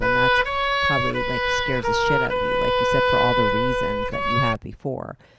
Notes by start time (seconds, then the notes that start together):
0.01 B4
0.44 C#5
1.13 B4
1.83 A#4
2.29 B4
4.11 C#5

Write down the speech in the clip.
And that's probably like scares the shit out of you like you said for all the reasons that you have before.